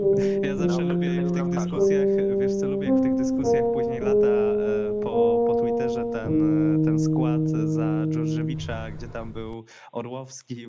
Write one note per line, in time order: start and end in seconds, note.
0.00 0.57 G3
0.57 1.70 F3
1.75 2.85 G3
2.85 3.42 C4
3.43 3.99 A#3
4.00 5.11 G#3
5.11 6.24 A#3
6.25 8.51 D#3